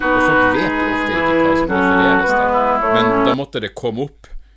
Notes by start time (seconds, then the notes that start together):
0.00 B3 D#4 F#4 B4
0.54 G#3 G#4
1.11 E3 E4
1.68 F#3 C#4 F#4 A4
2.21 G#3 B3 B4
2.52 E4
2.80 A3 C#5
3.07 C#4